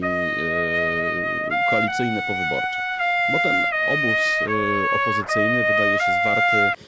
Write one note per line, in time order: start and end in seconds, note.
0.02 1.50 D#5
1.50 1.88 F5
1.88 2.99 F#5
2.99 3.71 F5
3.71 4.46 D#5
4.47 5.22 C#5
5.27 5.99 D#5
5.99 6.74 F5